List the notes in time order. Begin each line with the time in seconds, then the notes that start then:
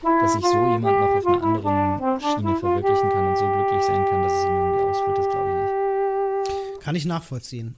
0.03 E4
0.39 F4
0.81 G4
1.21 F4
1.39 E4
1.62 D4
1.99 C4
2.19 D4
2.41 E4
2.60 F4
2.80 G4